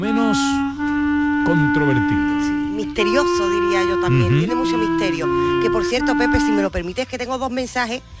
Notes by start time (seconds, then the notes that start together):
0.00 C#4
0.75 D4
2.96 F4
4.44 E4
5.19 F4
5.96 D4